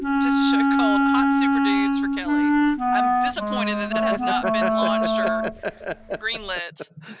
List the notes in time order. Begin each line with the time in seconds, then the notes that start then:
0.00 C#4
2.23 D4
2.76 B3
3.35 G#3
3.89 A3
4.17 B3
4.41 A3